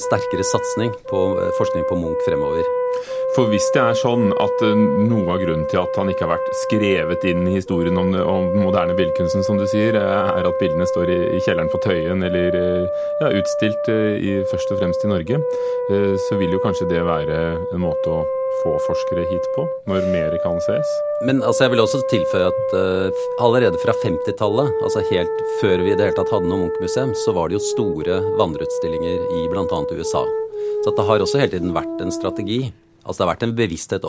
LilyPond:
\new Staff \with { instrumentName = "horn" } { \time 4/4 \tempo 4 = 59 b'4 c''4 b'4 c''4 | b'4 c''2~ c''8 b'8 | c''1 | d''2 c''4 b'4~ |
b'4. c''2 d''8~ | d''4 c''4. b'4. | a'2. gis'8 a'8 | b'4. a'8 gis'4 e'4 | }